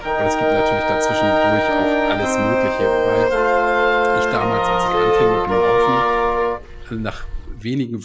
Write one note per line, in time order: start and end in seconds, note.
0.00 1.12 D#3
0.00 3.30 D#4
0.00 2.18 A#4
0.00 3.30 G5
1.12 1.66 D#4
1.67 2.20 D4
2.20 2.74 C4
2.20 4.36 C5
2.77 3.31 A#3
3.30 4.40 A3
3.30 6.62 F4
3.30 4.38 F5
4.36 5.48 F3
4.36 4.91 A#4
4.36 5.47 D#5
4.92 5.47 A4
5.47 6.57 A#3
5.47 6.56 A#4
5.47 6.59 D5